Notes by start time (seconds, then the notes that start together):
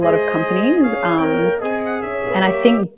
0.00 G#3 G#4 C5 D#5
0.80 C#4 C#5 F5
1.18 C4 A#4 G5
1.42 A#3
1.58 C4 G#4 D#5 G#5
1.85 F#5
2.02 C#4 C#5 E5
2.26 B3
2.42 A#3 G4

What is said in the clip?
lot of companies, um, and I think